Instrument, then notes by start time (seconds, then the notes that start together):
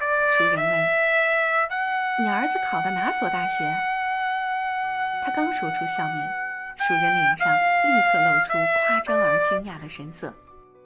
trumpet
0.00 D5
0.56 E5
1.69 F#5
6.79 G5
7.39 F5
8.48 E5
9.07 D5